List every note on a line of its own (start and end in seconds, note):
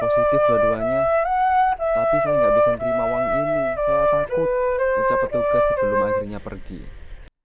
0.00 0.75 D5
0.78 1.25 E5
1.25 1.75 F#5
1.78 2.26 E5
2.26 2.76 D5
2.78 3.76 E5
3.76 4.26 D5
4.29 4.78 B4
4.78 5.28 C5
5.31 5.76 D5
5.76 6.26 C5